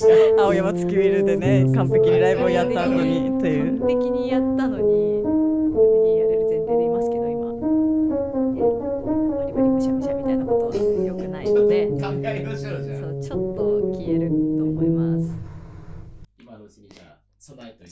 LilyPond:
\new Staff \with { instrumentName = "tuba" } { \time 4/4 \tempo 4 = 126 a4 f4 g4 c4 | a4 b4 c'2 | b4 c'4 gis4 dis'4 | a2 ais2 |
dis'4 cis'8 c'8 ais8 cis'8 dis'8 cis'8 | c'4 cis'8 c'8 ais8 gis8 fis4 | gis4 cis2. | fis8 gis8 fis8 e8 dis4 e4 | }